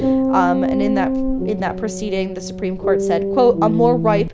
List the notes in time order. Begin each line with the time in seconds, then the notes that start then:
0.00 C4
1.39 F#3
2.82 G3
3.54 E3